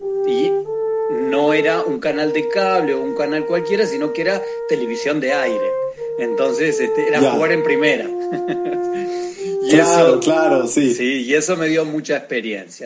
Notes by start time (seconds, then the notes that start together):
0.00 G4
0.64 A4
2.03 A#4
5.26 C5
5.97 A#4
6.64 A4
7.32 A#4
7.98 F4
9.36 G4
10.05 F4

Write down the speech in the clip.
Y no era un canal de cable o un canal cualquiera, sino que era televisión de aire. Entonces este, era jugar en primera. Y claro, eso, claro, sí. Sí, y eso me dio mucha experiencia.